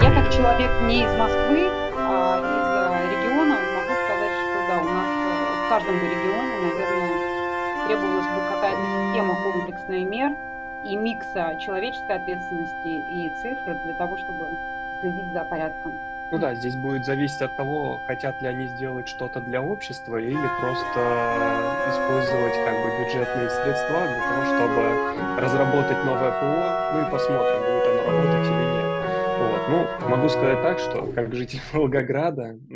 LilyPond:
<<
  \new Staff \with { instrumentName = "clarinet" } { \time 4/4 \tempo 4 = 62 c''4 d''4 e''8 f''8 g''4 | a''4 ais''2 a''4~ | a''4 ais''4 g''2~ | g''1~ |
g''1~ | g''4 gis''2 ais''4 | gis''2 fis''4 e''4 | dis''8 cis''2~ cis''8 b'4 | }
  \new Staff \with { instrumentName = "violin" } { \time 4/4 g'2. c''4~ | c''4 d''4 c''2 | d''2 c''2~ | c''1~ |
c''1~ | c''2 cis''2 | dis''4 cis''8 gis'8 ais'2 | b'2 ais'4 fis'4 | }
  \new Staff \with { instrumentName = "trombone" } { \time 4/4 e'4 d'4 c'4. g'8 | f'2 g'4 f'4~ | f'2 e'2~ | e'1~ |
e'1~ | e'4 f'2 fis'4~ | fis'4 f'4 cis'4 fis'4~ | fis'4 gis'4 fis'8 e'8 dis'4 | }
  \new Staff \with { instrumentName = "double bass" } { \time 4/4 c'4 b4 c'8 d'16 c'16 e'4 | f'4 d'4 e'4 f'4 | d'4 g4 c'2~ | c'1~ |
c'1~ | c'4 f'8 dis'8 cis'8 c'8 ais4 | b4 cis'4 fis2 | b4 e4 fis4 b,4 | }
>>